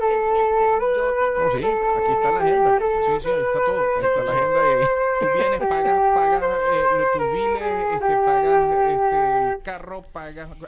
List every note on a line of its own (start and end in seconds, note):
0.00 0.79 A4
0.79 1.59 B4
1.61 2.39 A4
2.39 2.79 G4
2.80 3.20 A4
3.24 4.02 B4
4.02 5.60 C5
5.60 6.40 G4
6.40 7.19 C5
7.19 7.59 A#4
7.59 7.99 G#4
8.00 9.60 G4